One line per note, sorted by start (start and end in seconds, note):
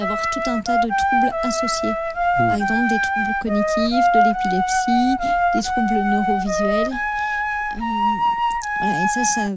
0.00 0.63 E5
0.65 0.87 F5
0.89 1.31 G5
1.31 2.14 E5
2.14 2.57 F5
2.59 3.45 G5
3.46 3.89 D#5
3.90 4.32 F5
4.32 5.18 F#5
5.18 5.61 F5
5.62 6.45 F#5
6.45 6.88 D#5
6.90 7.76 G#5
7.80 8.61 A#5
8.61 9.47 G#5